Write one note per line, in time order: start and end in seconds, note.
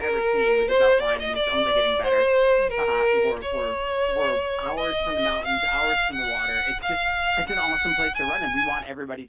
0.00 0.68 A#4
0.68 0.99 C5
0.99 1.17 D5
1.19 1.35 D#5
1.35 2.03 D5
2.03 2.69 C5
2.69 3.37 A#4
3.41 4.77 C#5
4.77 5.44 D#5
5.44 6.12 F5
6.12 6.80 F#5
6.82 7.47 F5
7.47 8.14 F#5
8.14 8.83 G#5